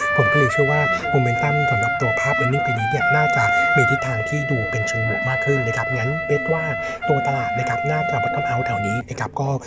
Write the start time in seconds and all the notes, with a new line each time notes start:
0.00 D5
0.48 E5
1.02 F5
2.00 E5
2.52 F5
2.77 G5
2.99 F5
3.98 E5
7.01 F5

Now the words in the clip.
ผมก็เลยเชื่อว่าโมเมนตัมสำหรับตัวภาพ e a r n i n g ปีนี้เนี่ยน่าจะ มีทิศทางที่ดูเป็นเชิงบวกมากขึ้นนะครับงั้นเบสว่า ตัวตลาดนะครับน่าจะ bottom out แถวนี้นะครับก็